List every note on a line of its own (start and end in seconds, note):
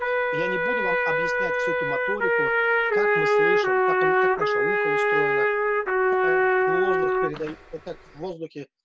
0.00 2.20 B4
2.20 2.91 A#4
2.91 3.63 G#4
3.63 4.36 F#4
4.39 5.86 G#4
5.86 7.33 F#4